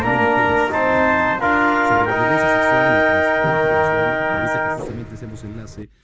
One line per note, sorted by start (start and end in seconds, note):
0.00 0.68 A#3
0.00 0.69 D4
0.00 0.73 A#4
0.00 0.70 A#5
0.69 1.40 C4
0.69 1.37 D#4
0.69 1.40 C5
0.69 1.39 A5
1.39 2.08 D4
1.39 2.08 F4
1.39 4.81 A#4
1.39 2.05 F5
2.05 3.43 D#4
2.05 4.83 D#4
2.05 4.78 G5
3.43 4.80 D#3